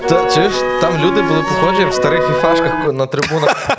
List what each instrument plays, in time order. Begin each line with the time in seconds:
0.00 bassoon A#3, clarinet F#4, oboe C#5, flute F#5
0.48 bassoon B3, oboe D#5, flute G#5
0.96 bassoon C#4, clarinet F4, oboe C#5
1.44 bassoon F#3, clarinet F#4, flute A#5
1.90 bassoon B3, oboe B4, flute D#5
2.38 bassoon E3, clarinet E4, flute G#5
2.66 clarinet D#4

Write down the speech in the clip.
Та, чуєш, там люди були похожі в старих фіфашках на трибунах.